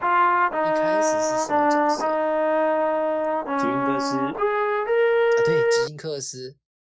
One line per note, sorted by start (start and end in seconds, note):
0.01 0.51 F4
0.51 1.49 D#4
1.49 1.99 D4
2.00 3.45 D#4
3.45 4.33 C#4
4.38 4.86 G#4
4.86 5.86 A#4